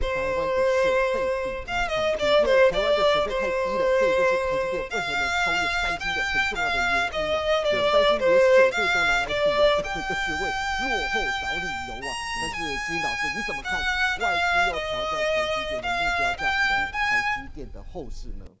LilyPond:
\new Staff \with { instrumentName = "violin" } { \time 4/4 \tempo 4 = 110 c''2. f''8 dis''8 | d''8 c''8 d''4 c''2~ | c''4 f''2 g''4 | f''4 dis''4 d''4 c''4 |
f''4 d''4 g''2~ | g''2 ais''4 gis''4~ | gis''4 fis''4 f''4 dis''4~ | dis''4 f''4 g''4 gis''4 | }